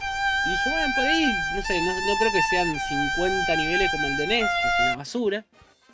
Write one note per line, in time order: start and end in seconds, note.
0.00 1.64 G5
1.64 2.73 A5
2.73 4.38 G5
4.40 4.95 F5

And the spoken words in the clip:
y dije, bueno, por ahí, no sé, no, no creo que sean 50 niveles como el de NES, que es una basura.